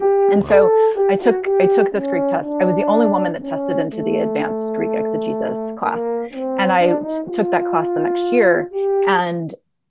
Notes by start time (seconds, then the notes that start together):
0.00 G4
0.49 A4
0.95 G4
1.20 F#4
1.43 G4
1.92 C#4
2.40 D4
3.40 C#4
3.89 A3
5.81 A#3
6.30 C4
6.79 D4
7.01 D#4
7.27 F4
8.71 G4